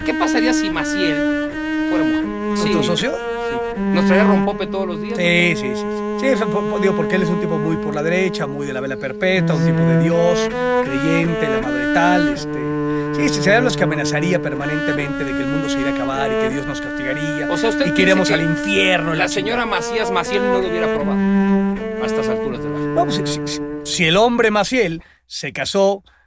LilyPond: \new Staff \with { instrumentName = "cello" } { \time 4/4 \tempo 4 = 80 dis'4 d'4 dis'4 gis4 | ais4 g4 gis2~ | gis1~ | gis8 e4 a8 b8 cis'8 a8 d'8~ |
d'8 d2. d'8 | cis'4. a8 d'2~ | d'2 ais4 b8 a8 | g4 a4 d2 | }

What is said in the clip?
¿Qué pasaría si Maciel fuera mujer? ¿Nuestro socio? Sí. Nos traía rompope todos los días. Sí, sí, sí, sí. Sí, digo, porque él es un tipo muy por la derecha, muy de la vela perpetua, un Sí. tipo de Dios, creyente, la madre tal, este. Sí, se- serían los que amenazaría permanentemente de que el mundo se iría a acabar y que Dios nos castigaría O sea, usted y que iremos al infierno. La señora. Macías Maciel no lo hubiera aprobado a estas alturas de la vida. No, pues si, si- si el hombre Maciel se casó